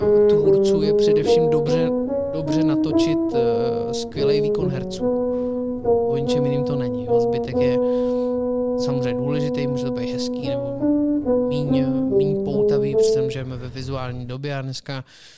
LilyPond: \new Staff \with { instrumentName = "tuba" } { \time 4/4 \tempo 4 = 144 gis4 g4 gis4 ais4 | b4 cis'4 dis'4 e'4 | ais2 gis4 fis4 | b2 ais4 b4~ |
b4 ais4 b2~ | b1~ | b4 cis'4 d'4 b4 | c'4 g4 gis4 a4 | }